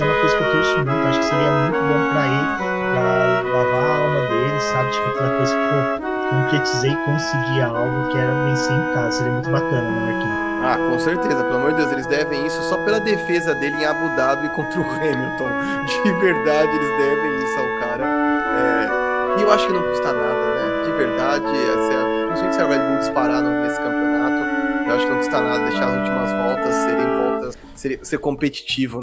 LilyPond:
<<
  \new Staff \with { instrumentName = "clarinet" } { \time 4/4 \tempo 4 = 70 dis''4 e''4 fis''4. e''8 | dis''2 e''4 fis''4 | gis''4 fis''2 gis''4~ | gis''4 fis''4 gis''2~ |
gis''2. a''4~ | a''4 fis''4. e''8 d''4~ | d''4 cis''4 e''4 fis''4~ | fis''2 e''2 | }
  \new Staff \with { instrumentName = "trumpet" } { \time 4/4 b'8 ais'8 gis'4 cis''4 b'8 ais'8 | b'4 c''4 cis''4 b'4~ | b'1~ | b'1~ |
b'2 cis''2~ | cis''4 a'4 d''8 cis''8 b'4~ | b'4 a'2.~ | a'4 b'2 a'8 g'8 | }
  \new Staff \with { instrumentName = "clarinet" } { \time 4/4 gis'8 fis'8 e'8 dis'8 cis'4 fis'4~ | fis'4 gis'2 fis'4 | e'4 dis'2 e'4~ | e'4. dis'8 e'2~ |
e'1~ | e'4 d'8 e'8 fis'2 | e'2. d'4~ | d'2. cis'4 | }
  \new Staff \with { instrumentName = "bassoon" } { \time 4/4 gis4 cis'8 b8 ais8 gis8 fis4 | b4 gis4 cis'4 dis'4 | e'4 b2 e8 fis8 | gis8 e8 b4 e2 |
e'4 dis'4 cis'8 b8 a4~ | a4 d'8 cis'8 b4. a8 | gis4 a4 cis'4 d'4~ | d'8 cis'8 b8 a8 g4 a4 | }
>>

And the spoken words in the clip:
é uma coisa que eu torço muito. Acho que seria muito bom para ele, para lavar a alma dele, sabe? Tipo aquela coisa, pô, concretizei e consegui algo que era vencer em casa. Seria muito bacana, né, Marquinhos? Ah, com certeza. Pelo amor de Deus, eles devem isso só pela defesa dele em Abu Dhabi contra o Hamilton. De verdade, eles devem isso ao cara. É... E eu acho que não custa nada, né? De verdade, se a... principalmente se a Red Bull disparar no... nesse campeonato, eu acho que não custa nada deixar as últimas voltas serem voltas. ser, ser competitivo,